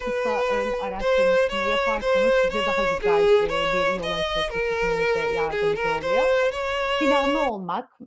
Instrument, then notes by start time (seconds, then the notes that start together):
violin
0.00 B4
1.00 C5
1.49 C#5
2.01 C5
2.50 C#5
3.01 G#4
3.49 C#5
4.02 D#5
4.49 A#4
5.51 G#4
5.75 A#4
6.02 C5
6.51 C#5